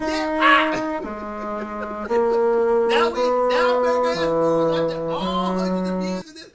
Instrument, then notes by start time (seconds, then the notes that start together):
bassoon
0.00 D#4
1.03 G#3
2.07 A#3
3.14 B3
4.14 E3
5.20 F#3